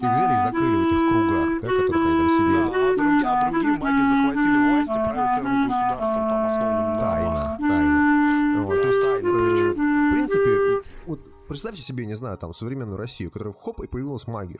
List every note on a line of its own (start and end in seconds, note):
0.00 0.52 B3
0.52 1.60 E4
1.66 1.90 F#4
1.90 2.70 E4
2.70 2.97 F#4
2.97 3.23 D4
3.23 3.50 B3
3.51 3.63 E4
3.63 3.76 D4
3.81 4.33 C#4
4.33 4.86 D4
4.86 5.13 A3
5.14 5.41 B3
5.41 5.68 C#4
5.68 5.95 B3
5.98 7.59 A3
7.59 8.67 D4
8.67 9.21 G4
9.21 9.75 F4
9.75 10.28 D4
10.28 10.82 G4